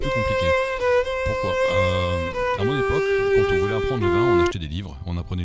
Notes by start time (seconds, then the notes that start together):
0.02 C5
0.79 B4
1.04 C5
2.33 B4
2.59 G4
4.01 F4